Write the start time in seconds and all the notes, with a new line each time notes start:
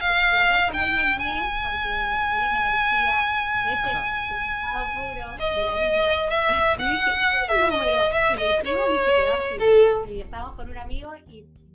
0.00 F5
0.73 G5
1.19 G#5
5.39 D#5
6.30 E5
6.78 F#5
7.48 E5
7.70 D#5
8.12 E5
8.37 D#5
8.65 C#5
9.59 A4